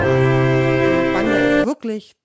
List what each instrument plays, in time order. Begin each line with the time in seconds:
0.00 double bass C3, cello E4, violin G4, clarinet C5
0.82 double bass C4
1.25 double bass A#3, cello D4